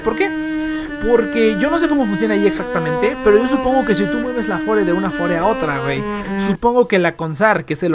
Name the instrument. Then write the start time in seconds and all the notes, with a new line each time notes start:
cello
0.00 D#4
0.87 D4
1.99 D#4
2.58 B3
3.12 C4
3.68 D4
4.26 D#4
5.09 D4
5.43 C4
5.69 A#3
5.95 G#3
6.26 G3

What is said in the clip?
¿Por qué? Porque yo no sé cómo funciona ahí exactamente, pero yo supongo que si tú mueves la Afore de una Afore a otra, güey, supongo que la CONSAR, que es el